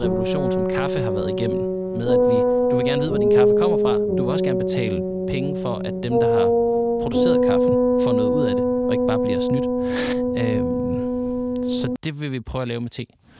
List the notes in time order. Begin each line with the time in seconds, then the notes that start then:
0.00 F#3
2.06 B3
3.10 G#3
4.08 F#3
6.10 A#3
7.13 B3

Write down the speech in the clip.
revolution, som kaffe har været igennem. Med at vi, du vil gerne vide, hvor din kaffe kommer fra. Du vil også gerne betale penge for, at dem, der har produceret kaffen, får noget ud af det, og ikke bare bliver snydt. Øhm, så det vil vi prøve at lave med te.